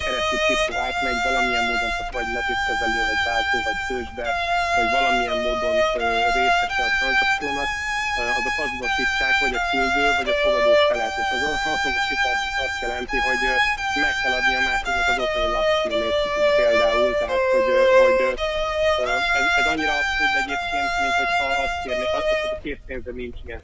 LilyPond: \new Staff \with { instrumentName = "violin" } { \time 4/4 \tempo 4 = 85 dis''4 f''2 g''4~ | g''2 f''4. dis''8~ | dis''8 f''4 g''4 gis''4.~ | gis''8 g''4 f''4 d''4 g''8~ |
g''2~ g''8 gis''4 g''8~ | g''4 f''8 dis''4 d''4.~ | d''8 c''4. dis''4 f''4 | g''4 f''2 dis''4 | }